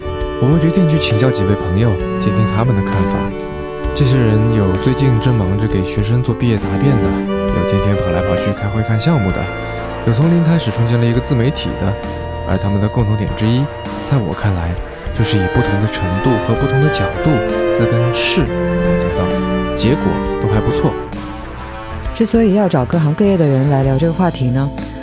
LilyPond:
<<
  \new Staff \with { instrumentName = "violin" } { \time 4/4 \tempo 4 = 91 d''2. cis''4 | b'4 a'2.~ | a'2 g'4 d''4 | dis''4 f''2 ais''4~ |
ais''1~ | ais''2. g''4 | a''4 g''4 f''8 dis''8 d''4 | c''4 d''4 ais'4 a'4 | }
  \new Staff \with { instrumentName = "violin" } { \time 4/4 a'1 | g'4 fis'2.~ | fis'2 d'4 b'4 | c''4 d''2.~ |
d''1~ | d''2. ais'4 | dis''4. d''8 c''4. ais'8 | a'2~ a'8 g'4 fis'8 | }
  \new Staff \with { instrumentName = "viola" } { \time 4/4 fis'1 | d'1~ | d'4. c'8 ais4 g'4~ | g'4 f'2.~ |
f'1~ | f'2. dis'4~ | dis'8 f'8 g'4 f'2~ | f'4 d'2. | }
  \new Staff \with { instrumentName = "cello" } { \time 4/4 d2. fis4 | g4 d2.~ | d2 g2 | c'4 ais2.~ |
ais1~ | ais2. dis'8 d'8 | c'4. ais8 a4 ais4 | f4 fis4 g4 d4 | }
>>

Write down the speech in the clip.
我们决定去请教几位朋友，听听他们的看法。这些人有最近正忙着给学生做毕业答辩的。有天天跑来跑去开会看项目的，有从零开始创建了一个自媒体的，而他们的共同点之一，在我看来，就是以不同的程度和不同的角度在跟事打交道，结果都还不错。之所以要找各行各业的人来聊这个话题呢，